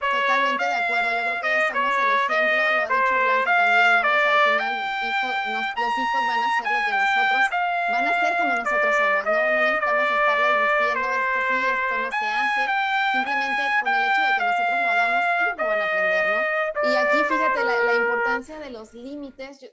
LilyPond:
\new Staff \with { instrumentName = "trumpet" } { \time 4/4 \tempo 4 = 104 cis''4 f''4. dis''8 cis''4 | dis''4 c''4 f''4 d''4 | g''2 ais''4. gis''8 | g''4 f''2 d''4 |
dis''4 d''2 c''4~ | c''4 gis''4 g''4 gis''4 | g''4 f''2 dis''4~ | dis''4 d''4 c''8 ais'4. | }